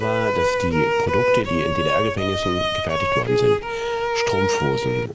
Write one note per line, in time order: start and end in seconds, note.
0.00 0.70 B4
0.70 1.06 A#4
1.07 1.43 B4
1.45 2.17 C#5
2.17 2.88 D#5
2.88 3.24 C#5
3.26 3.61 G#4
3.61 5.06 A#4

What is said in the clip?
war, dass die Produkte, die in DDR-Gefängnissen gefertigt worden sind, Strumpfhosen,